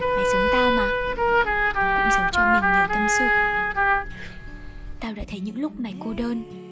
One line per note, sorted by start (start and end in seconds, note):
0.00 1.15 B4
1.16 1.45 A#4
1.45 1.74 G#4
1.74 2.32 G4
2.33 2.61 F4
2.61 2.88 G4
2.88 3.74 G#4
3.75 4.04 G4